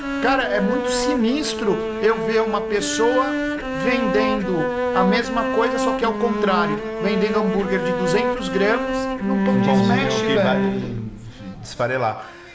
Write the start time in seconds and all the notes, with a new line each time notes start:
0.00 C#4
0.40 B3
1.19 A3
2.79 D4
3.60 C4
4.41 B3
5.23 C4
6.01 G#3
6.78 A3
7.62 B3
8.38 C4
9.20 G3
10.00 A3
10.40 G3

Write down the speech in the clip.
Cara, é muito sinistro eu ver uma pessoa vendendo a mesma coisa, só que é o contrário. Vendendo hambúrguer de 200 gramas num pão um de smash, que velho. vai desfarelar.